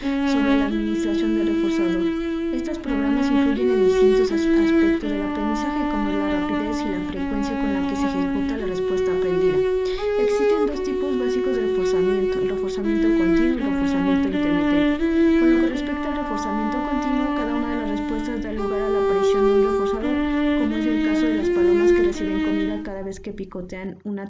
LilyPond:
\new Staff \with { instrumentName = "viola" } { \time 4/4 \tempo 4 = 84 cis'4 e'2. | cis'4 fis'4 e'4 d'4~ | d'2 cis'2 | fis'2 gis'4 fis'4~ |
fis'2 e'4 cis'4 | d'4 e'4 d'2~ | d'2 g'2 | d'4 dis'4 f'4 dis'4 | }